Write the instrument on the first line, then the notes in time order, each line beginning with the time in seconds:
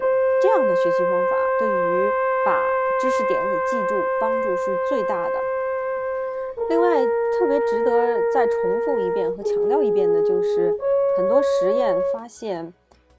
horn
0.00 C5
6.57 A#4
9.41 G#4
10.79 C#5